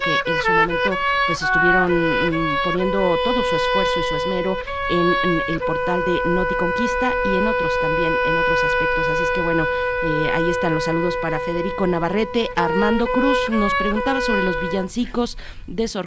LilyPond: \new Staff \with { instrumentName = "oboe" } { \time 4/4 \tempo 4 = 129 cis''8 b'8 a'8 b'8 cis''4 fis'4 | b'4 cis''4 b'2~ | b'2 cis''2 | b'1~ |
b'1~ | b'1~ | b'2. ais'4 | b'4 cis''4 b'2 | }